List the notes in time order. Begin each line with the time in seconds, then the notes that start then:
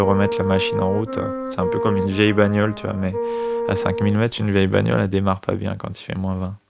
0.00 A#3
1.04 C4
1.57 A#3
2.08 G#3
3.11 A#3